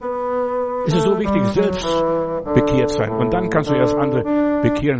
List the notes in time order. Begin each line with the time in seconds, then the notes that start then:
0.01 B3
0.89 A3
1.23 G3
1.54 F#3
1.80 E3
2.44 D3
3.05 A2
3.64 D3
4.23 D4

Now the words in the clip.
Es ist so wichtig, selbst bekehrt sein. Und dann kannst du erst andere bekehren.